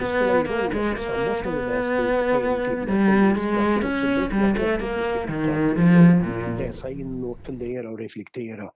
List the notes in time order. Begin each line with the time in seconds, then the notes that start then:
0.00 B3
0.45 A#3
0.73 G#3
0.96 A#3
1.44 B3
2.87 G3
3.35 G#3
3.81 C#4
4.31 G3
4.57 A3
4.79 A#3
5.28 D#3
5.76 F3
6.21 A#2